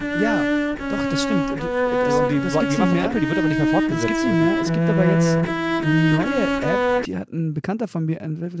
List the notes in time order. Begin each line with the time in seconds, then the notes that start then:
0.00 D4
0.79 C#4
1.58 B3
2.32 C#4
3.13 D#4
3.90 E4
4.66 E3
5.46 E4
5.83 D#4
6.23 C#4
6.62 B3